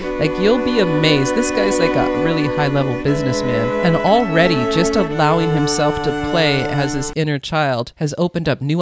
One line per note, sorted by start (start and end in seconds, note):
0.00 3.05 B3
0.00 4.08 D4
0.00 3.05 F#4
0.00 3.05 B4
3.05 4.06 G#3
3.05 4.08 B4
3.05 5.09 E5
4.08 5.10 A3
4.08 5.09 C#4
4.08 7.13 A4
5.09 7.13 D3
5.09 7.12 D4
5.09 7.13 F#5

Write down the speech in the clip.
Like you'll be amazed. This guy's like a really high level businessman. And already just allowing himself to play as his inner child has opened up new